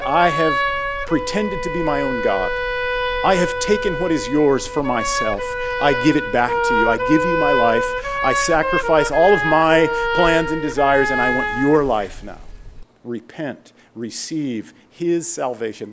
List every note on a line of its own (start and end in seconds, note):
0.00 1.07 C#5
1.08 4.83 B4
4.83 5.36 C#5
5.37 6.44 B4
6.47 6.98 A#4
6.98 8.02 B4
8.02 8.56 C#5
8.61 8.82 C5
8.82 9.09 A#4
9.12 9.65 G#4
9.67 10.74 A#4
10.76 11.83 G#4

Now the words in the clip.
I have pretended to be my own God. I have taken what is yours for myself. I give it back to you. I give you my life. I sacrifice all of my plans and desires, and I want your life now. Repent, receive his salvation.